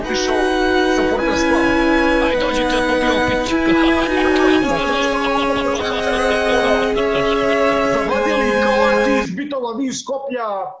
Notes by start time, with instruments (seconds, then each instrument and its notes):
0.00 cello D#4, viola F#4, violin B4 F#5
1.18 cello C#4, viola E4, violin G#5
2.30 cello B3, viola D#4, violin F#5
3.48 viola E4, cello E4, violin G#5
4.06 cello D#4, viola F#4
4.62 cello C#4, viola G#4, violin C#5
5.78 cello C4, violin D#5 F#5
6.94 cello C#4, violin C#5 E5
8.09 cello G#3, violin C5 G#5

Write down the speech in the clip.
official supporters club. Aj dođite da popijemo pić. da, da, smo nešto kao ono, zavadili kao, a ti iz Bitova, vi iz Skoplja,